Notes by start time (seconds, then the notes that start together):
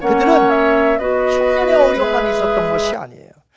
0.00 A#3 C#4 C#5 F#5
0.49 E5
0.98 B3 F#4 B4 D#5
1.95 G#3 G#4 E5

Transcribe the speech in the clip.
그들은 흉년의 어려움만 있었던 것이 아니에요.